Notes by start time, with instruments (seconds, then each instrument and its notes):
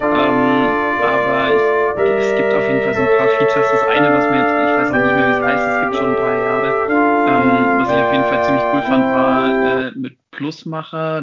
0.00 tuba D4, trombone F4, horn A4, trumpet D5
0.98 tuba A#3, horn D5
1.45 tuba A3
1.96 tuba G3, trombone A#4, trumpet E5
2.94 tuba A3, trombone A4, horn C#5
3.92 tuba D4, horn D5, trumpet F5
4.92 tuba B3, trombone G4, trumpet G5
5.41 trumpet F5
5.90 tuba C#4, horn A4, trumpet E5
6.87 tuba D4, trombone F4, trumpet F5
7.36 tuba C4
7.85 tuba A#3, horn D5, trumpet G5
8.83 tuba C4, trombone E4, horn C5
9.34 horn G4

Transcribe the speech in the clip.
Ähm, aber ich, es gibt auf jeden Fall so ein paar Features. Das eine, was mir jetzt, ich weiß auch nicht mehr, wie es heißt, es gibt schon ein paar Jahre. Ähm, was ich auf jeden Fall ziemlich cool fand, war äh, mit Plusmacher.